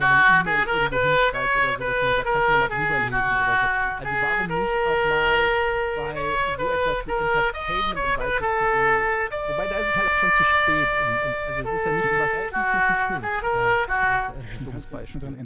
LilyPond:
\new Staff \with { instrumentName = "oboe" } { \time 4/4 \tempo 4 = 134 fis'4 gis'8 ais'8 b'4 cis''4 | b'4 ais'4 gis'4 fis'4~ | fis'4 gis'4 ais'2~ | ais'4.~ ais'16 cis''4 b'4 ais'16~ |
ais'8. dis''4 cis''8 b'8 a'4~ a'16~ | a'8. d''2.~ d''16~ | d''2 a'2 | fis'4. gis'8 ais'4 fis'4 | }